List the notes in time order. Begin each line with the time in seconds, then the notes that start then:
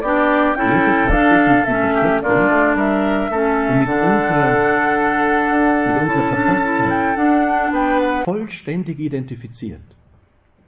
0.00 B3 D4 G4 D5
0.54 C#4 E4 A4 G5
1.08 D4 F5
1.65 A3 C#4 E5
1.94 G4
2.21 A#3 D4 F4 D5
2.49 A3
2.74 G3 A#4 E5
3.30 A3 C#4 A4
3.85 D3 D4 F#5
5.49 D4
6.05 C#4 E4 A5
6.32 D4
6.63 E4
6.89 G5
7.15 D4 F#5
7.70 B3 B4 G5
7.99 F#5